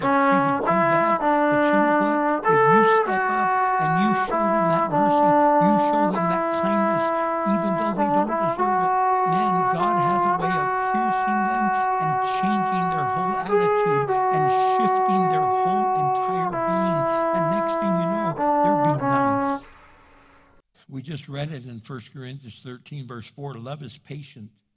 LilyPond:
\new Staff \with { instrumentName = "trombone" } { \time 4/4 \tempo 4 = 98 cis'4 e'4 d'2 | a'4 fis'2 e'4 | d'2 e'2~ | e'4 d'8 e'8 fis'2 |
f'4 fis'2.~ | fis'2 gis'4 fis'4~ | fis'2. e'4~ | e'2 d'4 cis'4 | }